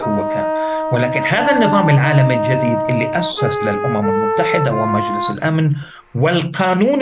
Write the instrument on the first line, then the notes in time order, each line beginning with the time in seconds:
trombone
0.00 D#4
1.34 D4
2.01 D#4
3.37 G#4
4.02 A4
4.69 F4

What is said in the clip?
هو كان. ولكن هذا النظام العالمي الجديد اللي أسس للأمم المتحدة ومجلس الأمن والقانون